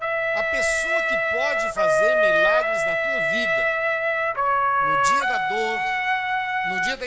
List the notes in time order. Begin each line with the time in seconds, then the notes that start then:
0.00 E5
1.75 D#5
2.60 E5
4.36 C#5
5.21 F#5